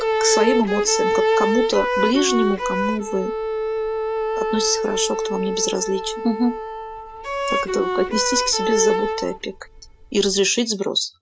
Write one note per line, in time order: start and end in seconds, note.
0.00 0.64 A4
0.67 0.86 G#4
0.86 1.71 A4
1.73 2.14 B4
2.14 2.56 F#4
2.58 2.98 B4
2.98 7.24 A4
7.24 7.66 C#5
7.67 8.09 F#4
8.11 8.51 B4
8.51 9.36 A4